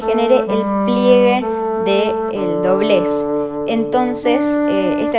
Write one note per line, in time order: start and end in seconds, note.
0.00 0.46 A3
0.46 1.40 G3
1.40 2.34 A3
2.34 4.21 D3
4.22 5.16 D4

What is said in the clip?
genere el pliegue del doblez. Entonces, eh, esta